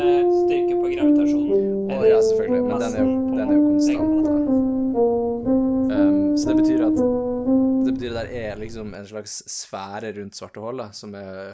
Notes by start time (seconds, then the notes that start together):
0.00 F4
0.99 D4
1.48 G3
2.00 A3
2.47 B3
2.97 C4
3.46 D4
3.98 D#4
4.23 D4
4.46 C4
4.94 A#3
5.45 C4
5.94 D4
6.45 D#4
6.96 B3
7.45 C4